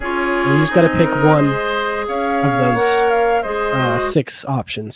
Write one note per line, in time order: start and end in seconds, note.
0.00 0.66 C#4
0.00 0.67 F4
0.00 1.03 G#4
0.00 0.69 C#5
0.67 1.38 C4
0.67 1.36 D#4
0.67 2.07 D#5
1.04 1.36 A#4
1.36 2.07 G#3
1.36 2.77 G#4
1.36 2.05 C5
2.07 2.73 C#4
2.07 3.42 C#5
2.07 2.75 F5
2.73 3.42 A#3
2.73 3.44 A#4
2.73 3.09 F#5
3.09 3.42 F5
3.42 4.13 G#3
3.42 3.78 G#4
3.42 4.10 C5
3.42 4.11 D#5
3.78 4.13 F#4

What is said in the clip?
and you just got to pick one of those uh, six options.